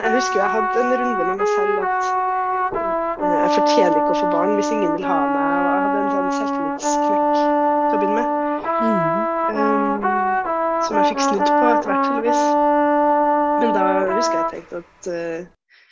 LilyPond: \new Staff \with { instrumentName = "trombone" } { \time 4/4 \tempo 4 = 132 fis'2. gis'4 | fis'2 e'4 d'4~ | d'2. cis'4~ | cis'2. d'4~ |
d'2. e'4~ | e'4 cis'4 fis'4 e'4 | d'8 cis'8 d'4 cis'4 d'4~ | d'2. e'4 | }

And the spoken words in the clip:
Jeg husker jeg hadde en runde med meg selv at eh, jeg fortjener ikke å få barn hvis ingen vil ha meg. Og jeg hadde en sånn selvtillitsknekk til å begynne med. Mhm. Um, som jeg fikk snudd på etter hvert, heldigvis. Men da husker jeg tenkte at uh,